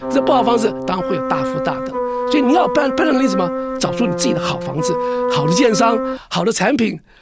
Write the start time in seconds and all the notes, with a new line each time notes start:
0.00 C3
0.97 C4
1.90 B3
2.86 C4
3.82 F3
4.76 B3
5.69 C4